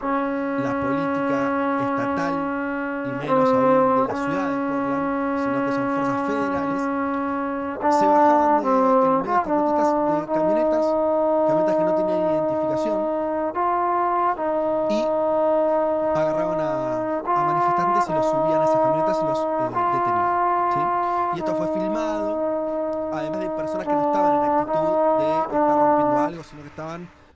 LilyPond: \new Staff \with { instrumentName = "trombone" } { \time 4/4 \tempo 4 = 73 cis'1 | c'4 cis'2.~ | cis'4. d'4 c'8. f'16 d'8~ | d'8 dis'2.~ dis'8~ |
dis'8 f'4 dis'2~ dis'8~ | dis'4 f'4 dis'2 | f'2 dis'2~ | dis'4 d'4 dis'4 d'4 | }